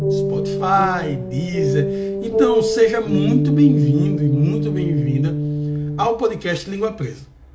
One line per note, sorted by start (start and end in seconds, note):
0.00 0.76 G3
0.77 1.53 F#3
1.53 2.29 G3
2.31 3.05 A3
3.05 6.06 D3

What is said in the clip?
Spotify, Deezer. Então, seja muito bem-vindo e muito bem-vinda ao podcast Língua Presa.